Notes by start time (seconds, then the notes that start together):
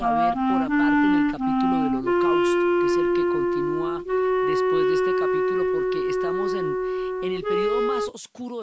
0.00 A#3
0.34 C4
0.67 D4
1.36 C4
2.03 F4
4.05 F#4
7.42 G#4